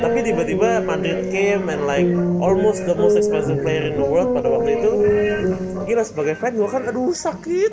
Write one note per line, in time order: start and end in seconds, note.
0.00 0.49 A#3
0.49 1.96 F#3
1.96 2.45 F3
2.48 2.96 F#3
2.96 3.44 G#3
3.44 3.93 C#3
3.96 4.20 C#4
4.20 4.44 B3
4.44 4.90 A#3
4.90 5.39 G#3
5.41 5.90 F#3